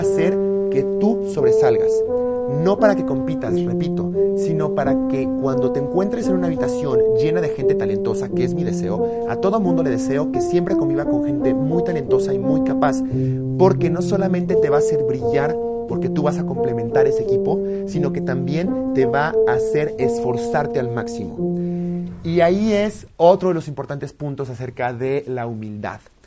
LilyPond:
\new Staff \with { instrumentName = "tuba" } { \time 4/4 \tempo 4 = 87 g2 a4 b4 | c'4 f4 g4 c'4 | b4 c'8 b8 a4 g4 | f4 ais4 c'4 f'8 e'8 |
d'8 c'8 ais8 g8 c'4 c4 | f4 a4 ais4 f4 | ais8 a8 g4 f4 c'8 ais8 | a4 ais2 f4 | }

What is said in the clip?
a hacer que tú sobresalgas. No para que compitas, repito, sino para que cuando te encuentres en una habitación llena de gente talentosa, que es mi deseo, a todo mundo le deseo que siempre conviva con gente muy talentosa y muy capaz, porque no solamente te va a hacer brillar, porque tú vas a complementar ese equipo, sino que también te va a hacer esforzarte al máximo. Y ahí es otro de los importantes puntos acerca de la humildad.